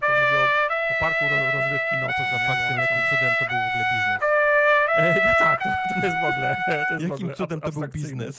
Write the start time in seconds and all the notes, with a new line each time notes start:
0.01 D5
0.69 E5
2.08 F#5
2.77 E5
3.49 F#5
4.20 D5
4.87 E5
5.60 F#5